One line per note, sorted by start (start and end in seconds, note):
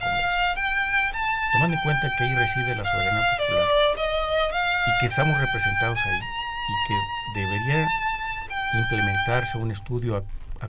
0.00 0.56 F5
0.56 1.12 G5
1.12 1.69 A5
1.69 2.82 G5
2.84 3.38 F5
3.38 3.95 D5
3.96 4.52 D#5
4.52 5.08 F5
5.10 5.94 G5
5.94 6.21 G#5
6.21 7.34 A#5
7.34 8.47 A5
8.49 9.62 G5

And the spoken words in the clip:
Congreso. Tomando en cuenta que ahí reside la soberanía popular y que estamos representados ahí y que debería implementarse un estudio a,